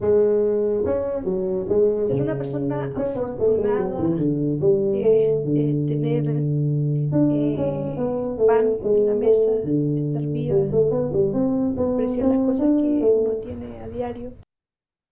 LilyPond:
\new Staff \with { instrumentName = "tuba" } { \time 4/4 \tempo 4 = 143 gis2 cis'4 fis4 | gis4 cis2 cis'8 b8 | a8 gis8 fis8 e8 d4 g4 | a4 d2.~ |
d4 d'4 cis'4 b4 | a4 gis4 a4 d4~ | d4 g8 a8 b8 g8 c'4 | b4 c'4 d'4 a4 | }